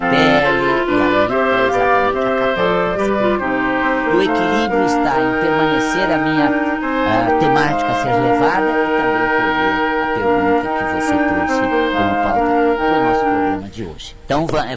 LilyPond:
<<
  \new Staff \with { instrumentName = "flute" } { \time 4/4 \tempo 4 = 141 f''4 c''4 d''4 e''4 | f''4 e''4 d''2 | c''2 f''2 | g''1 |
gis''4 g''4 f''2 | g''1 | f''4 g''2. | f''2 g''2 | }
  \new Staff \with { instrumentName = "oboe" } { \time 4/4 a'2 b'4 c''4 | d''4 c''2 b'4 | g'2 c''4 ais'4~ | ais'1 |
c''4 g'4 c''4 ais'4~ | ais'1~ | ais'2. c''4~ | c''4 ais'2. | }
  \new Staff \with { instrumentName = "clarinet" } { \time 4/4 c'4 f'2 g'4~ | g'2 a'4 g'8 f'8 | dis'2. d'4 | dis'1~ |
dis'2. d'4 | dis'1 | d'4 dis'2.~ | dis'4 d'4 dis'4 d'4 | }
  \new Staff \with { instrumentName = "bassoon" } { \time 4/4 f4 f'8 e'8 d'4 c'4 | b4 c'4 f4 g4 | c4 c'8 ais8 a4 ais4 | dis2 dis'4 d'4 |
c'4 ais4 gis4 ais4 | dis1 | ais4 dis'4 d'4 c'8 ais8 | gis4 ais4 dis2 | }
>>